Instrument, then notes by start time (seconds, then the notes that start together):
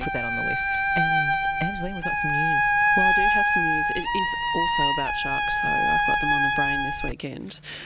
violin
0.00 G5
2.02 G#5
4.04 A#5
5.06 G#5